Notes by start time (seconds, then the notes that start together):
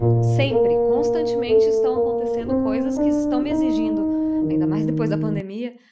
0.00 A#2
0.50 A#3
1.47 A3
1.94 A#3
2.47 C4
2.96 D4
3.49 D#4
4.42 D#3